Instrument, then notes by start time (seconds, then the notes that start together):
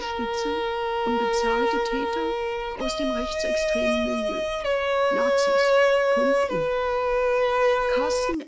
violin
0.00 A#4
2.79 D#5
4.64 C#5
6.48 B4